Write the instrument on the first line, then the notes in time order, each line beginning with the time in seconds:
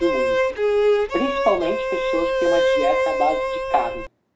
violin
0.00 C5
0.56 G#4
1.09 C#5
1.59 C5